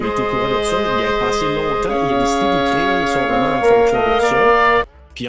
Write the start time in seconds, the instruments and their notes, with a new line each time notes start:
0.00 bassoon G#3, clarinet G#4, oboe C5, flute D#5
1.87 bassoon C#4, oboe C#5, flute F5
3.28 bassoon C4
3.60 bassoon A#3, clarinet A#4
3.92 bassoon A3, oboe D#5
4.19 bassoon A#3, oboe D5